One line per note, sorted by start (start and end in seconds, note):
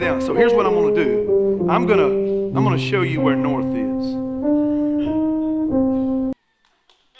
0.00 0.32 C4
0.35 0.62 A#3
0.62 1.25 G#3
1.26 1.58 G3
1.59 1.90 F3
1.90 2.52 G3
2.52 3.15 C3
3.16 4.42 C4
4.42 5.05 D4
5.05 5.68 D#4
5.70 6.33 C4